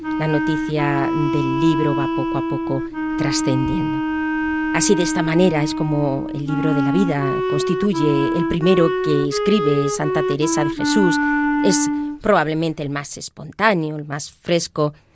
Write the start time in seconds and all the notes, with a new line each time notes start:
0.00 D#4
0.75 E4
2.90 D#4
6.44 C#4
7.17 F#4
7.90 E4
8.58 F#4
9.28 G#4
9.99 F#4
10.38 E4
10.75 D4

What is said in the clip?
la noticia del libro va poco a poco trascendiendo. Así de esta manera es como el libro de la vida constituye el primero que escribe Santa Teresa de Jesús. Es probablemente el más espontáneo, el más fresco,